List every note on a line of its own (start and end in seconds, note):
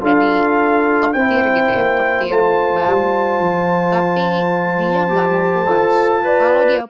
0.00 1.14 D4
0.00 1.13 F4
0.00 1.13 A4
0.00 1.12 F5
1.12 1.71 C4
1.12 2.28 E4
1.12 6.24 C5
1.12 2.26 G5
1.75 2.29 A#3
2.28 2.85 A3
2.28 5.08 F4
2.28 6.81 A5
2.86 3.39 G3
3.39 5.66 F3
5.08 5.65 G4
5.65 6.81 F4
5.65 6.22 A4
6.23 6.79 B4
6.23 6.81 D5